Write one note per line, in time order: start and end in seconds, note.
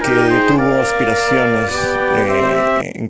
0.00 0.54 D#4
0.00 0.28 G4
0.00 0.28 A#4
0.00 0.57 G5
0.28 0.56 G#4
0.28 0.57 C5
0.54 1.67 A#3
0.54 1.71 A#4
0.54 2.27 D5
0.54 1.71 F5
1.70 2.26 B3
1.70 2.81 G4
1.70 2.28 G5
2.26 2.81 C4
2.26 2.54 C5
2.26 2.81 E5
2.54 2.81 E5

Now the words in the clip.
que tuvo aspiraciones en